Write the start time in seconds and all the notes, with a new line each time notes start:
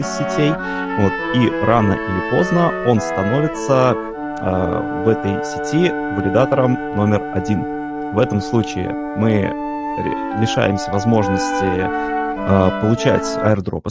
0.00 F#3 A3 C#4 F#4
0.57 C#4 F#4 A4
0.88 A4
1.16 E3 E4 B4
1.50 G#4
1.74 A3 A4 C#5
2.34 F#3 F#4 D#5
2.93 E3 B3 G#4 E5
3.25 E4
3.51 A3 A4 C#5
4.11 D3 D4 F#5
8.82 D4
9.42 A5
9.99 C#4 E4
10.29 G5
10.58 D4 F#5
11.18 B3 B4 G5
11.76 A3 F#4 F#5
12.35 G3 B4 E5
12.94 A3 C#4 A4
13.22 E4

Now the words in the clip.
из сетей, вот, и рано или поздно он становится в этой сети валидатором номер один. В этом случае мы лишаемся возможности а, получать аирдропы,